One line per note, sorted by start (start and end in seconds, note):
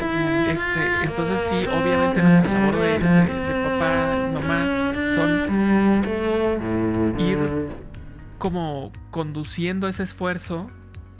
0.00 0.55 E4
0.55 1.07 F4
1.07 1.62 A#3
1.65 2.15 C4
2.15 2.43 F3
2.46 2.72 G3
2.72 3.00 A3
3.01 3.27 F3
3.27 4.37 C4
4.42 4.94 C#4
4.94 5.48 D4
5.48 6.03 G3
6.05 6.60 A3
6.60 7.14 A2
7.14 7.69 D3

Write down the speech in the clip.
Este, entonces sí, obviamente nuestra labor de, de papá y mamá son ir como conduciendo ese esfuerzo,